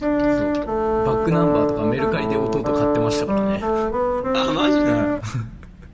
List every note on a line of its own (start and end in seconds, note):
0.01 0.66 D4
0.66 1.29 A3
1.29 1.94 D3
1.97 2.12 A3
2.12 2.61 A2
2.62 3.26 D3
3.26 3.59 G3
3.60 3.91 A3
3.91 4.22 B3
4.22 4.55 C4
4.57 5.21 D4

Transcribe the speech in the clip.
そう。バックナンバーとかメルカリで弟買ってましたからね。あ、マジで、うん。